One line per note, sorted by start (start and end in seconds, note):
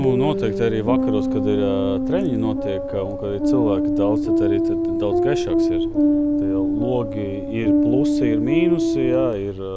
0.00 0.85 G3
0.86 2.55 C4
2.55 3.39 C#4
3.39 4.23 D4
4.24 5.09 E4
5.10 5.48 F4
5.48 5.90 E4
5.94 6.77 D4
6.77 7.61 C#4
7.64 8.46 D4
8.46 9.30 E4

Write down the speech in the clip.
Nu, noteikti arī vakaros, kad ir uh, treniņi notiek un kad ir cilvēki daudz, tad arī tad daudz gaišāks ir. Tie logi ir plusi, ir mīnusi. Jā, ir